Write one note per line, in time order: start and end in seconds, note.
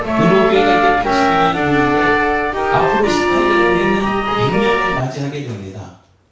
0.00 0.53 A3
0.00 1.00 A4
0.00 0.53 C#5
0.00 0.53 E5
0.53 1.03 D4
0.53 1.02 D5
0.53 1.03 F5
1.03 1.52 C#4
1.03 1.53 A#4
1.03 1.56 E5
1.03 1.52 G5
1.52 2.52 D4
1.52 2.51 A4
1.52 2.56 D5
1.52 2.52 F#5
2.51 3.02 D#4
2.51 3.01 G4
2.51 2.81 A#4
2.51 2.79 G5
2.79 3.03 C5
2.79 3.02 A5
3.02 3.28 D4
3.02 4.00 F4
3.02 4.03 D5
3.02 5.01 A#5
3.28 3.53 C4
3.55 3.77 A#3
3.77 4.27 G3
4.00 4.25 G4
4.00 4.51 D#5
4.26 4.52 G#3
4.26 4.51 G#4
4.51 5.01 A#3
4.51 5.01 A#4
4.51 5.01 D5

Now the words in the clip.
능곡교회가 이제 82년이 됐는데 앞으로 18년 후에는 100년을 맞이하게 됩니다.